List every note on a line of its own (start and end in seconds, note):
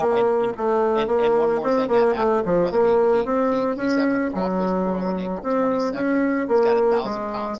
0.00 0.52 A#3
0.57 1.07 A3
1.07 1.61 A#3
1.63 1.88 C4
1.88 2.15 A#3
2.15 2.43 A3
2.45 2.71 F3
2.71 3.24 A#3
3.24 3.76 C4
3.76 4.30 C#4
4.34 5.42 F#3
5.42 5.93 C4
5.93 6.47 C#4
6.47 7.01 A#3
7.04 7.58 G#3